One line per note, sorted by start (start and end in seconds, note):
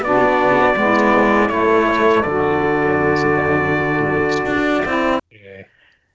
0.00 0.74 B3
0.00 0.75 D4
0.00 0.77 F#4
0.00 1.48 D5
0.75 1.49 G#3
0.75 1.48 B3
0.75 1.53 E4
1.48 2.23 A3
1.48 2.23 E4
1.48 5.20 A4
1.48 2.22 C#5
2.22 4.45 D3
2.22 4.85 F#4
2.22 5.18 D5
4.45 4.82 D4
4.85 5.20 C4
4.85 5.20 E4